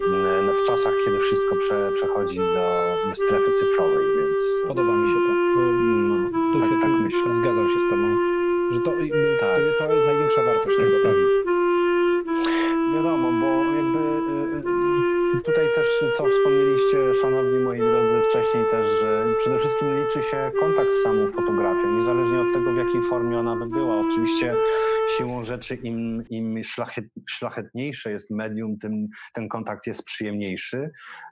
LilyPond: \new Staff \with { instrumentName = "clarinet" } { \time 4/4 \tempo 4 = 76 g'2. a'4 | g'2 f'2 | e'4 f'2~ f'8 ais'8~ | ais'8 a'4 g'4 f'4 e'8~ |
e'2~ e'8 f'4 ais'8~ | ais'8 g'2 a'4.~ | a'2 g'4 f'4~ | f'2 e'4 a'4 | }